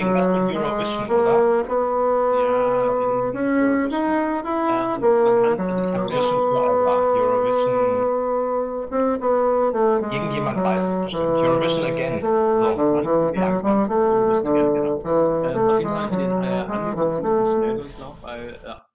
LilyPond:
\new Staff \with { instrumentName = "bassoon" } { \time 4/4 \tempo 4 = 108 fis4 gis4 ais4 b4~ | b2 cis'4 dis'4 | e'4 ais4 fis4 b4~ | b1 |
c'8 b4 a8 gis4 fis4 | e2 a4 d8 e8 | fis8 g8 a4 d4 e4 | a8 gis8 fis4 gis8 e8 a4 | }